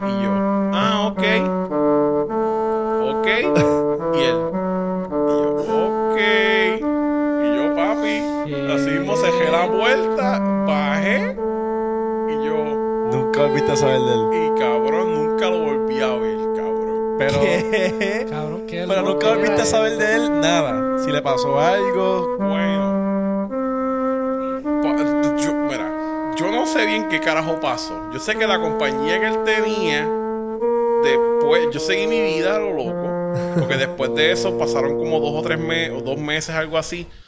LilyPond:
\new Staff \with { instrumentName = "bassoon" } { \time 4/4 \tempo 4 = 53 g4 fis8 d8 a4 d8 e8 | fis8 d8 a4 d'4. cis'8 | b8 a8 g4 a2~ | a1~ |
a8. d4 d'8 c'8 b4 g16~ | g8. c'4 d'4 dis'4~ dis'16~ | dis'4 a2 ais4 | dis4 f4 ais,2 | }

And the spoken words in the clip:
Y yo, ah, ok. Ok. Y él, y yo, ok. Y yo, papi, ¿Qué? así mismo la puerta, bajé. Y yo, Nunca volviste a saber de él. y cabrón, nunca lo volví a ver, cabrón. Pero, ¿Qué? Cabrón, qué pero nunca volviste a saber esto. de él nada. Si le pasó algo. Bueno. Pa- yo- mira, yo no sé bien qué carajo pasó. Yo sé que la compañía que él tenía, después, yo seguí mi vida a lo loco, porque después de eso pasaron como dos o tres meses, o dos meses, algo así,